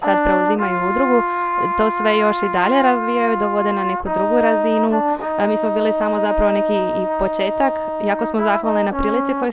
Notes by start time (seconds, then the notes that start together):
0.02 D4
0.58 F4
4.05 D#4
4.90 D4
5.21 D#4
8.37 E4
8.64 D#4
8.91 C#4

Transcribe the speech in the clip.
sad preuzimaju udrugu, to sve još i dalje razvijaju, dovode na neku drugu razinu. E, mi smo bili samo zapravo neki i početak. Jako smo zahvalni na prilici koje